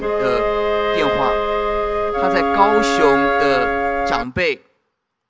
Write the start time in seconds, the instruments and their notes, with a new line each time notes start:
0.00 bassoon G#3, clarinet G#4, oboe C5, flute D#5
2.12 bassoon C#4, oboe C#5, flute F5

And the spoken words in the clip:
的电话，他在高雄的长辈，